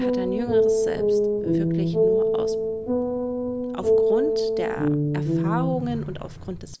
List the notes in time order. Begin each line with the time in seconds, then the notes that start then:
0.00 B3
0.48 A3
0.96 G#3
1.45 E3
1.93 A3
2.87 B3
3.83 A3
4.77 D3
5.26 E3